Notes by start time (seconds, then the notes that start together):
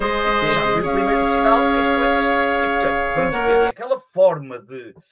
0.00 G#3 G#4 C5 D#5
0.82 C#4 C#5 F5
3.14 C4
3.30 A#3 A#4 F#5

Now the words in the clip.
E sim, já sim. foi o primeiro sinal de que as coisas. E portanto, vamos ver. E aquela forma de.